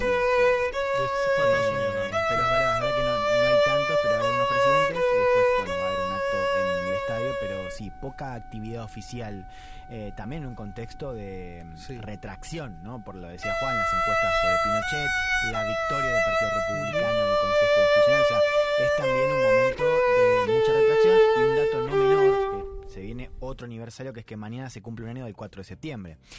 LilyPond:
\new Staff \with { instrumentName = "violin" } { \time 4/4 \tempo 4 = 85 b'4 cis''2 e''4 | d''2 cis''4 b'4 | cis''2. fis''4~ | fis''1~ |
fis''2. e''4~ | e''4 fis''4 e''2 | d''2. c''4 | b'4 a'2 g'4 | }